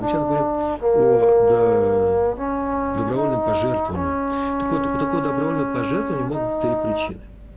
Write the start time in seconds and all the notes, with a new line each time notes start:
0.00 D4
0.79 A#3
2.36 C#4
3.14 D#4
3.94 C#4
6.32 D#4